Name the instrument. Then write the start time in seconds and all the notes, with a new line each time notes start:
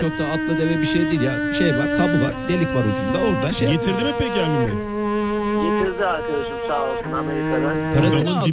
cello
0.00 D#4
1.15 D4
2.32 C4
3.50 A#3
4.69 G#3
5.86 A#3
7.04 D#3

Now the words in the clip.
çok da atla deve bir şey değil ya şey var kabı var delik var ucunda oradan şey Getirdi mi peki Ergün Bey? Getirdi arkadaşım sağ olsun Amerika'dan. parasını Adamın